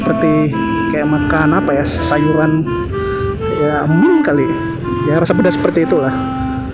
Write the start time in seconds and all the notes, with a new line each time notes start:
0.00 A3
0.50 E4
0.97 D4
1.93 E4
2.62 F4
2.89 G4
3.37 A4
3.84 D4
4.30 E4
4.80 F4
5.26 D4
5.79 C4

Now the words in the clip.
seperti kayak makan apa ya sayuran ya min kali. Ya rasa pedas seperti itulah